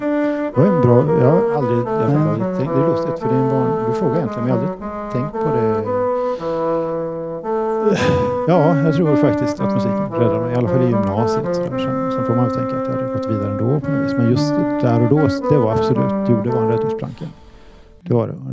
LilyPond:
\new Staff \with { instrumentName = "bassoon" } { \time 4/4 \tempo 4 = 113 d'4 b4 ais4 b8 a8 | gis8 fis8 e4 a2 | gis8 fis8 gis4 a4 b4 | e2 a4 b4 |
cis'4 d'4 g4 e4 | f8 g8 a8 f8 c'2~ | c'2 cis'4 d'4~ | d'8 cis'8 b8 a8 g4 a4 | }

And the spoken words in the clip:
var en bra, jag har aldrig, jag har aldrig tänkt, det är lustigt för det är en vanlig fråga egentligen, men jag har aldrig tänkt på det. Ja, jag tror faktiskt att musiken räddade mig, i alla fall i gymnasiet. Så där. Sen, sen får man väl tänka att jag hade gått vidare ändå på något vis. Men just Mm. där och då, det var absolut, jo det var en räddningsplanka. Det var det.